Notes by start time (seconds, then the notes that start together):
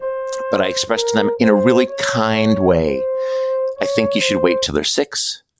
0.00 C5
0.93 A#4
1.41 C5
1.87 C#5
2.83 C5
3.75 C#5
4.19 C5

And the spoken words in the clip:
But I express to them in a really kind way. I think you should wait till they're six